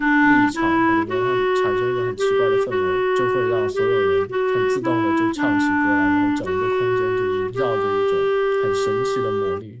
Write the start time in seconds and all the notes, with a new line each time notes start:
0.00 D4
0.53 E4
1.07 F#4
2.17 G4
2.68 F#4
3.73 G4
4.29 F#4
4.81 E4
5.35 D4
6.43 F#4
7.54 G4